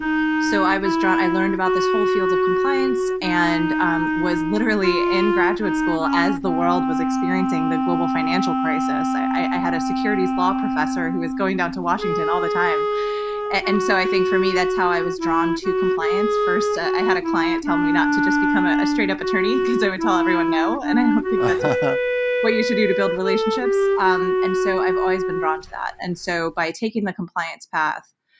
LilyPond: \new Staff \with { instrumentName = "clarinet" } { \time 4/4 \tempo 4 = 75 dis'4 e'4 fis'2 | dis'2 f'4 dis'8 cis'8 | c'1~ | c'2. gis'4~ |
gis'4 fis'2 e'8 fis'8 | gis'4 fis'8 e'8 d'2 | fis'4 e'4 d'8 fis'8 b'4~ | b'4 a'8 g'8 fis'2 | }